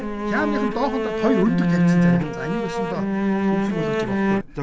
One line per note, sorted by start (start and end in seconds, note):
0.00 0.72 G#3
0.72 1.46 A3
1.46 2.20 F3
2.22 2.95 A#3
2.95 3.69 G3
3.70 4.07 A3
4.07 4.41 G3